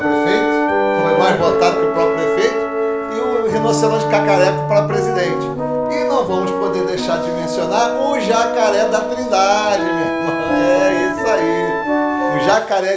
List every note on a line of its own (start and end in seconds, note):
0.00 0.68 D4
0.00 1.37 D4
0.00 0.68 A4
0.00 0.67 F#5
0.67 1.38 G3
0.67 1.38 B4
0.67 1.37 G5
1.37 3.48 A3
1.37 3.46 C#4
1.37 4.89 A4
1.37 3.47 E5
3.47 4.89 D3
3.47 4.89 D4
3.47 9.75 F#5
4.89 5.55 A#3
4.89 5.58 F#4
4.89 5.22 F#4
5.22 5.56 C#4
5.55 6.25 B3
5.55 6.26 D#4
5.55 6.28 B4
6.26 6.96 F#3
6.26 6.96 C#4
6.26 6.98 A#4
6.96 9.75 B3
6.96 9.77 D#4
6.96 11.15 B4
9.75 10.44 E4
9.75 11.86 E4
9.75 11.15 G#5
10.47 11.17 D4
11.15 11.83 C#4
11.15 11.85 A4
11.15 12.55 A5
11.83 12.53 D4
11.83 12.55 F#4
11.83 12.19 D5
12.19 12.54 C5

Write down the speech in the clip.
prefeito, foi mais votado que o próprio prefeito, e o rinoceronte cacareco para presidente. E não vamos poder deixar de mencionar o jacaré da Trindade, meu irmão. É isso aí. Um jacaré